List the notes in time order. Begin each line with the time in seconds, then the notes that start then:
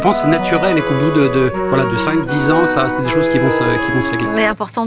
0.00 G#3 B3 B4 E5
0.37 F#3 D#5
0.74 E3 G#4 C#5
1.50 F#3 F#4 A#4
1.91 E4
2.25 B2 D#4 F#4 B4
3.03 E3 E4 G#4
3.41 D#3
3.77 C#3 C#5